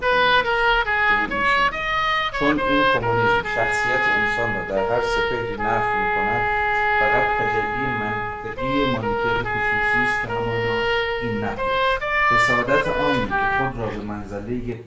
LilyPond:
\new Staff \with { instrumentName = "oboe" } { \time 4/4 \tempo 4 = 140 b'4 ais'4 gis'4 cis''4 | dis''4. cis''8 c''4 ais'4 | gis'2. ais'4~ | ais'4 gis'2.~ |
gis'1 | c''4 ais'4 gis'2 | ais'2. c''4 | d''4. c''8 b'4 g'4 | }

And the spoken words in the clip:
خوندنش. ببینیم این چی میگه. چون این کمونیسم شخصیت انسان را در هر سپهری نفی می‌کند فقط تجلی منطقی مالکیت خصوصی است که همانا این نفی است. حسادت عامی که خود را به منزله یک